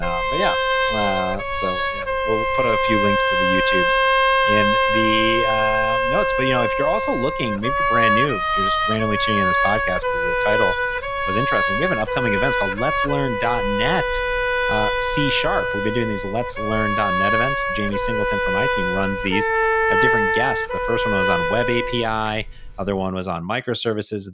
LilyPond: \new Staff \with { instrumentName = "oboe" } { \time 4/4 \tempo 4 = 87 c''2 cis''4 c''4~ | c''1~ | c''2. cis''4 | dis''4 cis''4. b'4. |
cis''4. b'4 cis''8 b'4~ | b'1 | cis''2 b'2 | a'2 b'2 | }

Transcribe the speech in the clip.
Uh, but yeah, uh, so yeah, we'll put a few links to the YouTubes in the uh, notes. But you know, if you're also looking, maybe you're brand new, you're just randomly tuning in this podcast because the title was interesting. We have an upcoming event called Let's Learn.net. Uh, C sharp. We've been doing these Let's Learn.net events. Jayme Singleton from my team runs these. I have different guests. The first one was on Web API. Other one was on microservices.